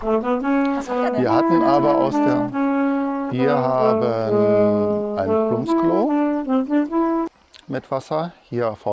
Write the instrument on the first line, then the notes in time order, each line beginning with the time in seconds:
saxophone
0.02 A3
0.22 B3
0.41 C#4
0.85 B3
1.25 E4
2.09 D4
2.49 C#4
3.35 B3
3.75 A3
4.21 G#3
5.22 A3
5.64 E4
6.04 D4
6.45 C4
6.66 D4
6.88 E4